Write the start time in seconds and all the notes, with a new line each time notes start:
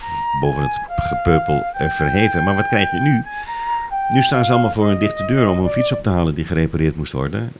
0.00 A#5
0.43 G#5
0.87 F5
1.73 G5
3.23 G#5
3.46 A#5
3.89 G5
4.32 F5
4.78 D#5
5.63 D5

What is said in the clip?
boven het gepeupel verheven. Maar wat krijg je nu? Nu staan ze allemaal voor een dichte deur om een fiets op te halen die gerepareerd moest worden.